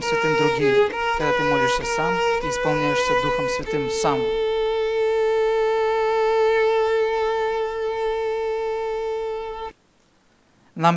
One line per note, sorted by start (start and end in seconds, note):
0.00 0.59 A#4
0.59 0.90 G#4
0.92 1.20 A#4
1.20 1.80 B4
1.81 2.40 A#4
2.40 3.62 B4
3.65 9.71 A4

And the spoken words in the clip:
Святым другие. Когда ты молишься сам и исполняешься Духом Святым сам. Нам